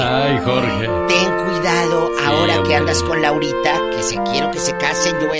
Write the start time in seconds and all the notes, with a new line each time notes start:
0.00 A3 C4 C5 F5
0.40 G3 A#4 D#5
0.82 F3 F4 A4 D5
1.23 D#5
1.63 A#3 A#4 D5
3.30 C5
3.71 A3
4.12 G3 A#4 F5
4.52 F3 A4 C5
4.94 D#4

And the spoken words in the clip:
Ay, Jorge. Ten cuidado ahora que andas con Laurita, que se quiero que se casen, yo voy